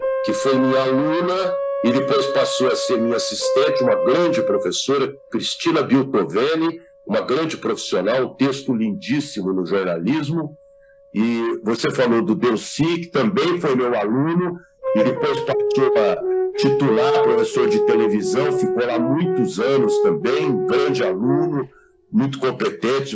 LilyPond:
\new Staff \with { instrumentName = "horn" } { \time 4/4 \tempo 4 = 89 c''2 cis''2~ | cis''4 c''2 cis''4~ | cis''1~ | cis''1~ |
cis''1~ | cis''2 c''8 ais'8 gis'4 | fis'8 gis'8 a'4 gis'4 fis'4 | e'8 fis'8 gis'4 fis'4. f'8 | }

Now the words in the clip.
que foi minha aluna, e depois passou a ser minha assistente, uma grande professora, Cristina Biltoveni, uma grande profissional, um texto lindíssimo no jornalismo. E você falou do Delci, que também foi meu aluno, e depois passou a titular, professor de televisão, ficou lá muitos anos também, grande aluno, muito competente,